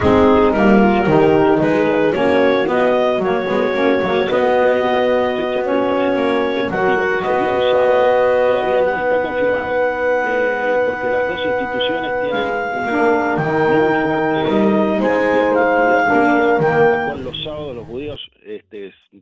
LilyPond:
<<
  \new Staff \with { instrumentName = "clarinet" } { \time 4/4 \tempo 4 = 112 gis'4 ais'2 b'4 | cis''4 dis''4 cis''2 | dis''2~ dis''8 cis''4.~ | cis''8 fis''4 dis''2~ dis''8~ |
dis''8 fis''2.~ fis''8~ | fis''2. f''4~ | f''4 g''2 dis''4 | gis''4 f''2 g''4 | }
  \new Staff \with { instrumentName = "horn" } { \time 4/4 dis'4. f'8 g'4 gis'4 | fis'1~ | fis'1~ | fis'8 ais'4 b'2~ b'8~ |
b'1~ | b'1 | ais'1 | c''2 ais'2 | }
  \new Staff \with { instrumentName = "saxophone" } { \time 4/4 c'4 ais4 dis'2 | cis'4 b4 ais8 b8 cis'8 ais8 | b2~ b8 cis'4.~ | cis'8 fis'2.~ fis'8~ |
fis'8 dis'2.~ dis'8~ | dis'1 | d'4 dis'2.~ | dis'2 d'4 ais4 | }
  \new Staff \with { instrumentName = "double bass" } { \time 4/4 gis4 g4 dis4 gis4 | ais4 b4 fis8 gis8 ais8 fis8 | b2.~ b8 ais8~ | ais8 fis4 b2~ b8~ |
b1~ | b2. gis4 | ais4 dis2 g4 | gis2 ais4 dis4 | }
>>